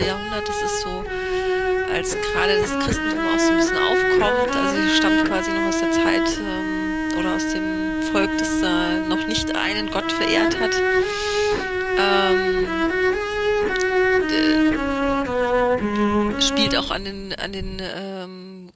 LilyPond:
\new Staff \with { instrumentName = "cello" } { \time 4/4 \tempo 4 = 114 gis'2 fis'2 | gis'4 cis'8 dis'8 e'4 fis'4 | b8 cis'8 dis'4 e'2 | dis'1~ |
dis'2. e'4 | fis'4 gis'4 fis'2 | e'8 fis'8 gis'4 fis'4 dis'4 | cis'4 b4 gis4 cis'4 | }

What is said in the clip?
Jahrhundert, das ist so als gerade das Christentum auch so ein bisschen aufkommt. Also sie stammt quasi noch aus der Zeit ähm, oder aus dem Volk, das äh, noch nicht einen Gott verehrt hat. Ähm, spielt auch an den an den ähm,